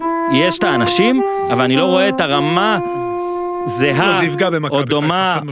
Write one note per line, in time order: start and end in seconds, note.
0.00 0.55 E4
0.56 1.12 F4
1.13 1.69 G4
1.69 2.26 C4
2.26 4.52 F4